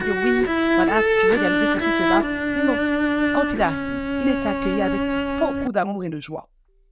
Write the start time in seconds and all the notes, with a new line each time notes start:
0.00 F#4
0.45 E4
0.88 A4
1.35 D4
1.79 E4
2.21 D4
3.58 C#4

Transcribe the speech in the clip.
dire oui, voilà, je veux réaliser ceci, cela. Mais non, quand il est arrivé, il été accueilli avec beaucoup d'amour et de joie.